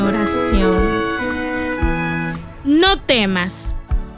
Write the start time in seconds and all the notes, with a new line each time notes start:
0.00 C#4 E4 G#4 E5
0.32 B3
0.58 A3 C#5 F#5
1.18 B3 D#4 B4
1.76 E3 B3 G#5